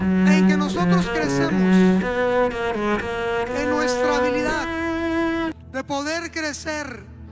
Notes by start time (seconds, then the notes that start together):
0.00 F#3
0.79 F3
1.03 A#3
1.23 C#3
1.50 F#3
2.02 B3
2.51 A#3
2.74 G#3
3.00 A#3
3.47 B3
4.51 E4